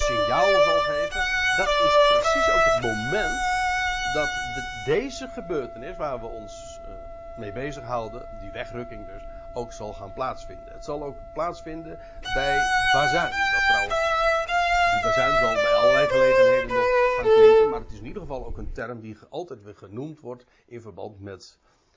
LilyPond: \new Staff \with { instrumentName = "violin" } { \time 4/4 \tempo 4 = 108 d''2 fis''4 d''4 | e''4 fis''2.~ | fis''4 e''2.~ | e''1~ |
e''1~ | e''2 fis''2 | g''4 e''4 f''4 e''4 | d''4 c''4 b'4 a'4 | }